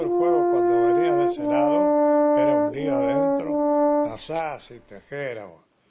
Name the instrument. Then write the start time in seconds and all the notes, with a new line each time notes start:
horn
0.00 F4
1.36 D4
2.75 C#4
3.43 D4